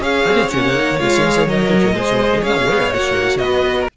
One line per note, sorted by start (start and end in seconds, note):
0.00 0.25 C#4
0.00 0.49 G#4
0.00 1.94 C#5
0.00 0.49 F5
0.25 0.49 C4
0.49 0.99 A#3
0.49 0.74 C#4
0.49 0.98 F#5
0.74 0.98 D#4
0.99 1.46 G#3
0.99 1.23 F4
0.99 1.47 F5
1.24 1.48 G#4
1.46 1.93 F#3
1.46 1.95 A#4
1.46 2.43 D#5
1.93 2.42 G#3
1.93 2.92 G#4
1.93 2.40 C5
2.40 2.67 C#4
2.40 3.37 C#5
2.40 2.92 F5
2.69 2.93 B3
2.93 3.39 A#3
2.93 3.89 F#4
2.93 3.37 F#5
3.37 3.87 B3
3.37 3.78 B4
3.37 3.85 D#5
3.80 3.89 A#4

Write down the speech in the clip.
他就觉得那个先生呢，就觉得说，诶，那我也来学一下好了。